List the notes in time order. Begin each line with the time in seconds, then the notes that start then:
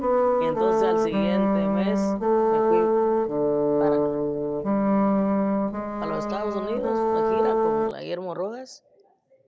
0.00 B3
0.54 A3
1.11 G3
2.19 A3
3.27 D3
4.63 G3
5.71 G#3
6.81 A3